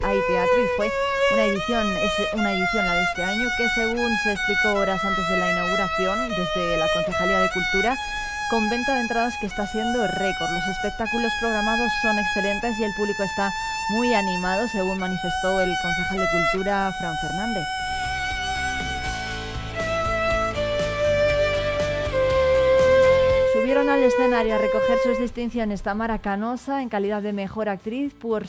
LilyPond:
\new Staff \with { instrumentName = "violin" } { \time 4/4 \tempo 4 = 76 b'4 cis''4 dis''4 f''4 | fis''4 gis''8 fis''8 e''2 | dis''4 e''8 fis''8 gis''2 | fis''2 gis''2 |
a''2. fis''4~ | fis''8 e''8 fis''2.~ | fis''4 e''4 d''2 | c''2 b'4 c''4 | }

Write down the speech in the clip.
Hay Teatro, y fue una edición, es una edición la de este año, que según se explicó horas antes de la inauguración desde la Concejalía de Cultura, con venta de entradas que está siendo récord. Los espectáculos programados son excelentes y el público está muy animado, según manifestó el concejal de Cultura, Fran Fernández. Subieron al escenario a recoger sus distinciones Tamara Canosa en calidad de mejor actriz por